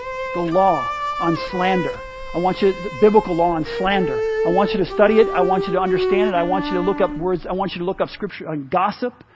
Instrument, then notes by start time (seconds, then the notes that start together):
viola
0.00 C5
0.51 D5
1.36 C5
1.48 B4
1.94 C5
3.64 A#4
3.89 A4
4.88 G4
5.85 F#4
6.33 D4